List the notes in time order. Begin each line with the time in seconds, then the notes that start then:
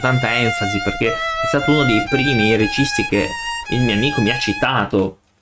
0.00 F5
1.04 E5
1.58 F5
2.06 G5
2.59 G#5
3.12 A#5
3.65 G#5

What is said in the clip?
tanta enfasi perché è stato uno dei primi registi che il mio amico mi ha citato